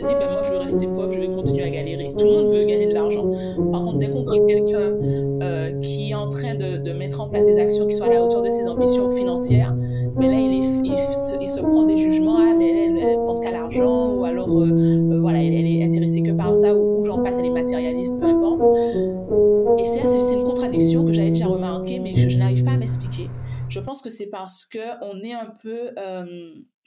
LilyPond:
\new Staff \with { instrumentName = "tuba" } { \time 4/4 \tempo 4 = 84 cis'4 fis4 cis4 gis4~ | gis8 fis8 f8 cis8 gis4 cis4~ | cis2~ cis16 gis4 ais8.~ | ais16 b4 b,4 c'4 cis'8.~ |
cis'16 dis'4 e'4 ais4 b8.~ | b16 e2~ e8. gis4 | b4. e'8 ais8 fis8 gis8 ais8 | b4 e4 fis4 b,4 | }